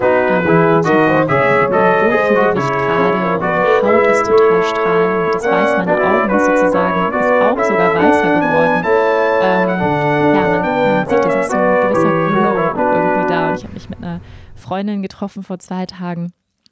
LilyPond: <<
  \new Staff \with { instrumentName = "trumpet" } { \time 4/4 \tempo 4 = 141 b'2 dis''4 e''4 | dis''2 cis''2 | d''4 e''4 cis''2~ | cis''8. fis''4 d''4 b'4 cis''16~ |
cis''8. d''4 e''4 fis''4 gis''16~ | gis''8. a''2 fis''4~ fis''16~ | fis''4 g''4 fis''8 e''8 d''4 | cis''2 b'2 | }
  \new Staff \with { instrumentName = "horn" } { \time 4/4 fis'4 gis'4 ais'8 c''8 cis''4~ | cis''4 c''4 gis'4. ais'8 | b'2 a'2~ | a'8. d''4 fis'4 b'4~ b'16~ |
b'16 ais'8 b'4 a'2 b'16~ | b'8. cis''2~ cis''16 a'4~ | a'4 b'4 cis''4 b'4~ | b'4 ais'4 fis'2 | }
  \new Staff \with { instrumentName = "trombone" } { \time 4/4 dis'4 e'4 fis'4 gis'4 | a'4 gis'8 fis'8 e'2 | fis'4 e'2.~ | e'8. cis'4 d'16 e'8. fis'4 e'16~ |
e'8. fis'4 e'4 d'4~ d'16~ | d'8. e'2~ e'16 d'4~ | d'2 cis'4 fis'4 | g'4 fis'8 e'8 d'2 | }
  \new Staff \with { instrumentName = "tuba" } { \time 4/4 b4 e4 dis4 cis4 | fis4 gis4 cis4 cis'4 | b8 a8 gis4 a2~ | a8. ais4 b8 cis'8 d'4 cis'16~ |
cis'8. b4 cis'4 d'4 b16~ | b8. a2~ a16 d4 | d'8 cis'8 b4 ais4 b4 | e4 fis4 b2 | }
>>